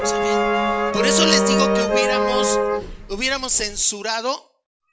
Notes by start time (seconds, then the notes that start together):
0.00 G#3 G#4 C#5 F5
0.92 G3 A#4 D#5
1.86 G#3 G#4 C5